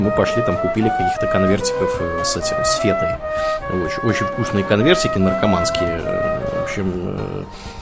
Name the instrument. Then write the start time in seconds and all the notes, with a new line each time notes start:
flute
0.00 D#5
0.56 E5
0.80 F#5
1.15 D#5
1.58 B4
1.97 C#5
2.39 D#5
2.77 E5
3.19 D#5
3.61 C#5
4.78 D#5
5.18 E5
6.02 D#5
6.39 C#5